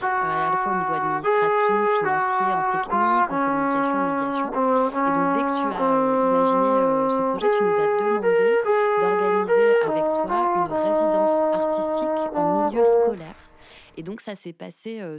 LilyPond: \new Staff \with { instrumentName = "trombone" } { \time 4/4 \tempo 4 = 146 fis'2. gis'4~ | gis'4 fis'2 f'4 | cis'2. c'4 | cis'2 c'2~ |
c'2 gis'2 | ais'4 gis'2 ais'4 | dis'4 f'4 dis'2~ | dis'2 d'4 ais4 | }